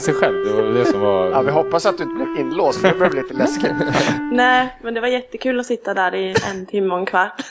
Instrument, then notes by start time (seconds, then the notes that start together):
clarinet
0.00 G4
1.82 F4
1.95 E4
2.61 F#4
3.30 D4